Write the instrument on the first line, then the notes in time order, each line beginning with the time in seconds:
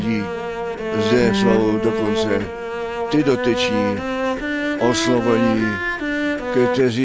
cello
0.00 A#3
0.78 A3
1.21 G3
1.60 A3
2.43 A#3
3.20 B3
3.97 C4
4.40 D4
4.79 E4
5.17 C4
5.60 F4
5.99 D4
6.39 B3